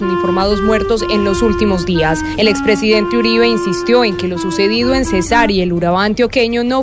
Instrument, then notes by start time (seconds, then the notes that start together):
clarinet
0.00 F4
0.47 G4
0.95 F4
1.91 D#4
2.39 C#4
2.87 F4
4.31 E4
4.78 F4
5.02 E4
5.27 D4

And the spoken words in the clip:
uniformados muertos en los últimos días. El expresidente Uribe insistió en que lo sucedido en Cesar y el Urabá antioqueño no